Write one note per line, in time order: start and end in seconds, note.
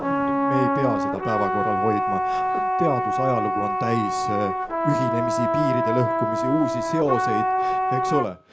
0.00 1.18 C#4
1.18 4.69 F#4
4.69 7.04 E4
7.07 8.25 F#4